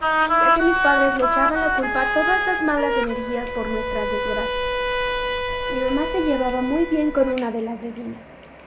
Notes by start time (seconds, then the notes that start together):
0.01 D#4
0.28 E4
0.58 F#4
1.21 E4
1.53 F#4
1.81 G#4
2.76 A#4
3.08 B4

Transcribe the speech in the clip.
ya que mis padres le echaban la culpa a todas las malas energías por nuestras desgracias. Mi mamá se llevaba muy bien con una de las vecinas